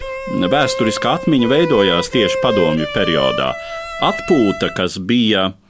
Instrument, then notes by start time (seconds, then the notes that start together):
violin
0.00 C5
1.38 B4
2.11 C5
2.77 D5
3.47 E5